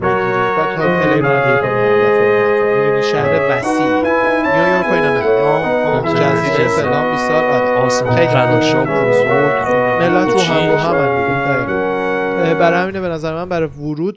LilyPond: <<
  \new Staff \with { instrumentName = "trumpet" } { \time 4/4 \tempo 4 = 149 cis''2 dis''4 f''4 | dis''1 | e''4 fis''4 gis''4 a''4 | gis''4 fis''2 e''4~ |
e''4 dis''2. | fis''2 e''2 | dis''4 fis''2 f''4~ | f''4 fis''2. | }
  \new Staff \with { instrumentName = "horn" } { \time 4/4 ais'2 c''4 cis''4 | c''1 | cis''4 b'2 cis''4 | gis'4 cis''4 b'8 a'8 gis'4 |
ais'4 b'2.~ | b'4 ais'4 b'4 cis''4 | b'4 ais'4 gis'2~ | gis'4 ais'2. | }
  \new Staff \with { instrumentName = "trombone" } { \time 4/4 fis'2. gis'4~ | gis'1~ | gis'4 fis'4 e'2~ | e'2 dis'4 e'4~ |
e'4 fis'2. | dis'2 cis'8 b8 fis'4~ | fis'2 dis'4 cis'4~ | cis'1 | }
  \new Staff \with { instrumentName = "tuba" } { \time 4/4 fis2 f8 dis8 cis4 | gis1 | cis'4 dis'4 e'8 dis'8 cis'4 | b4 a4 b4 e4 |
cis'4 b2. | b,4 dis4 gis4 ais4 | b4 dis'8 ais8 b8 gis8 cis'4 | cis4 fis2. | }
>>